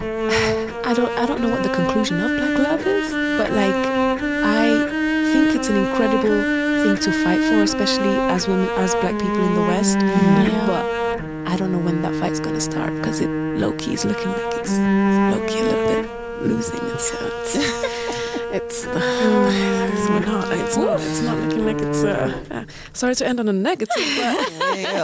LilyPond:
\new Staff \with { instrumentName = "cello" } { \time 4/4 \tempo 4 = 86 a4 ais4 c'4 d'4 | dis'8 d'8 c'4 d'4 dis'4 | c'4 d'4 dis'4 c'4 | ais4 gis4 g4 ais4 |
dis1 | ais4 g4 a4 ais4~ | ais2. b4 | ais8 gis8 ais4 dis4 d8. c16 | }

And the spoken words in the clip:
I don't I don't know what the conclusion of black love is, but like I think it's an incredible thing to fight for, especially as women as black people in the West. Mm-hmm. Yeah. But I don't know when that fight's gonna start because it low key is looking like it's it's low key a little bit losing. It's uh, it's it's, it's we're not it's not it's not looking like it's uh, uh sorry to end on a negative, but